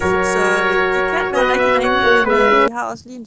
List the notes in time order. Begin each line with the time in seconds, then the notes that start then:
0.00 F#3 F#4 A#4 C#5
1.32 B3 B4 D#5
1.58 E5
1.82 C#5 F#5
2.02 A#3
2.24 G#3 B3 B4 E5
2.49 C#4